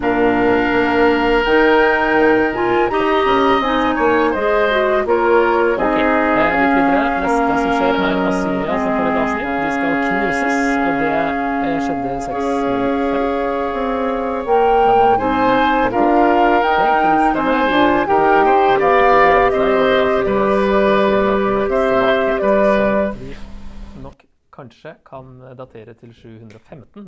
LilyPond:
<<
  \new Staff \with { instrumentName = "flute" } { \time 4/4 \tempo 4 = 83 f''2 g''4. gis''8 | ais''4 gis''4 dis''4 cis''4 | dis''4 f''2 dis''4~ | dis''4 f''2.~ |
f''1 | g''4 gis''4 f''4 g''4 | gis''4 g''4 f''4 dis''4 | d''2 e''4 d''4 | }
  \new Staff \with { instrumentName = "oboe" } { \time 4/4 ais'1 | dis''4. cis''8 c''4 ais'4 | gis'2 ais'2 | gis'1~ |
gis'4 cis''2.~ | cis''4 c''4 ais'2 | c''4 ais'8 c''8 d''4 c''4 | b'2 c''4 b'4 | }
  \new Staff \with { instrumentName = "clarinet" } { \time 4/4 d'2 dis'4. f'8 | g'4 dis'4 gis'8 fis'8 f'4 | dis'4 cis'2. | c'4 cis'2.~ |
cis'4 gis'2. | ais'4 dis'4 f'4 dis'4~ | dis'8 f'8 g'2.~ | g'1 | }
  \new Staff \with { instrumentName = "bassoon" } { \time 4/4 ais,4 ais4 dis2 | dis'8 cis'8 c'8 ais8 gis4 ais4 | c'4 cis'4 ais4 fis4 | gis4 cis2.~ |
cis4 cis'2 c'4 | ais4 c'4 d'4 dis'4 | c'8 d'8 dis'4 b4 c'4 | g2 c'4 g4 | }
>>